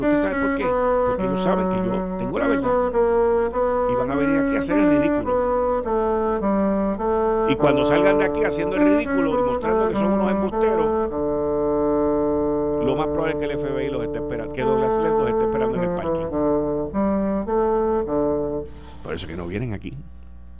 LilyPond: \new Staff \with { instrumentName = "bassoon" } { \time 4/4 \tempo 4 = 103 d'8 cis'8 b4 fis2 | cis'8 b8 ais4 b4 cis'4 | d'4 b4 a4 g4 | a4 d2 d'8 cis'8 |
b8 a8 g4 a4 d4~ | d1~ | d4 a2 f8 e8 | d4 g4 a4 d4 | }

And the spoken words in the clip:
¿Usted sabe por qué? Porque ellos saben que yo tengo la verdad. Y van a venir aquí a hacer el ridículo. Y cuando salgan de aquí haciendo el ridículo y mostrando que son unos embusteros, lo más probable es que el FBI los esté esperando, que Douglas Leff los esté esperando en el parking. Por eso que no vienen aquí.